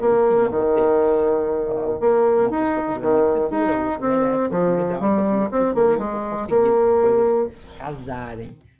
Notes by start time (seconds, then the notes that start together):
0.00 A#3
0.50 D#3
2.00 A#3
2.50 D#4
3.01 D#3
3.50 D#4
4.00 C4
4.50 F3
5.00 G3
5.50 C4
5.74 A#3
5.97 G#3
6.49 A#3